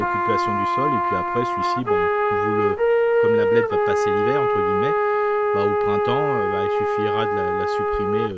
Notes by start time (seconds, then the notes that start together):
0.00 F4
1.86 G#4
2.77 A#4
3.69 G#4